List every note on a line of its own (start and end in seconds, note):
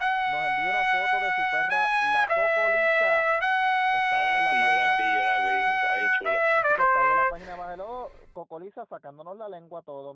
0.00 1.70 F#5
1.70 2.26 G#5
2.28 3.40 E5
3.40 6.23 F#5
6.24 6.63 E5
6.63 6.77 D5
6.78 7.35 C5